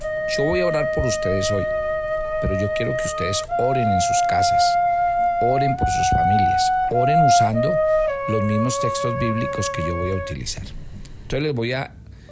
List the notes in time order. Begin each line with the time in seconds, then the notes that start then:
0.00 D#5
3.48 F5
5.75 F#5
6.91 F5
7.52 D#5
8.07 C#5